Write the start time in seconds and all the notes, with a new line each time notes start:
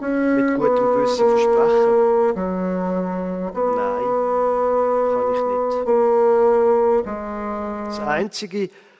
0.00 C#4
0.59 B3
1.17 A#3
2.34 F#3
3.53 B3
5.85 A#3
7.05 G#3